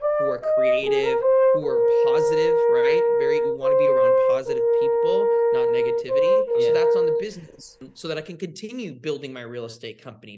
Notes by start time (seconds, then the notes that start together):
0.00 D5
0.42 D#5
0.83 G#4
1.03 A#4
1.21 C5
1.62 A#4
3.61 C5
4.45 A#4
6.08 C5
6.47 A#4